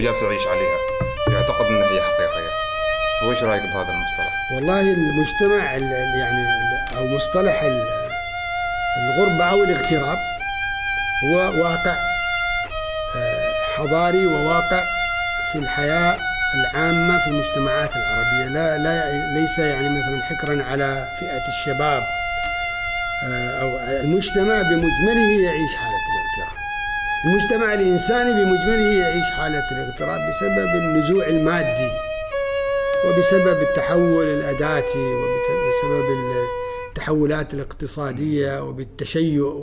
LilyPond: \new Staff \with { instrumentName = "violin" } { \time 4/4 \tempo 4 = 52 c''4 d''4 dis''4 g''4 | gis''4 g''4 dis''4 f''4~ | f''4 g''4 f''4 dis''4 | f''4. fis''16 f''16 fis''8 f''8 dis''8 f''8 |
fis''2 f''2~ | f''4 fis''8 gis''8 a''4 gis''4 | fis''2 e''4 dis''4 | cis''2 b'2 | }